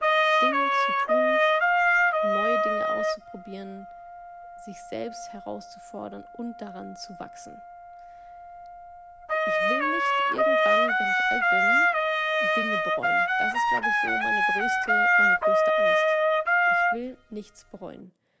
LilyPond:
\new Staff \with { instrumentName = "trumpet" } { \time 4/4 \tempo 4 = 113 dis''4 cis''4 dis''4 f''4 | dis''2 f''2~ | f''1~ | f''1~ |
f''4. dis''4 cis''4 dis''8~ | dis''8 fis''4 f''4 dis''4.~ | dis''8 f''8 fis''8 ais''8 gis''8 fis''16 gis''8. fis''8 | f''4 dis''2 f''4 | }